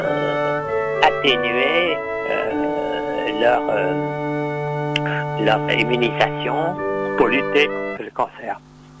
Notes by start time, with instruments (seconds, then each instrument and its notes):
0.00 tuba D3, trombone A4, horn D5, trumpet F#5
0.62 tuba A3, horn C#5, trumpet E5
0.93 trombone G4
1.22 tuba B3, trombone F#4, horn B4, trumpet D5
1.83 tuba C#4, trombone E4, horn A4, trumpet E5
2.47 trombone D4, tuba D4, trumpet F#5
3.69 tuba D3
6.76 tuba G3, horn B4, trumpet D5
7.68 trumpet E5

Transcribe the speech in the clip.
atténuer leur, leur immunisation pour lutter contre le cancer.